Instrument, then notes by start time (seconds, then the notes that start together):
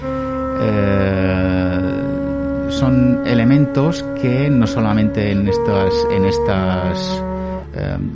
bassoon
0.00 C4
1.08 C#4
5.45 A#3
6.53 F#3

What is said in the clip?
Eh, son elementos que no solamente en estas, en estas eh,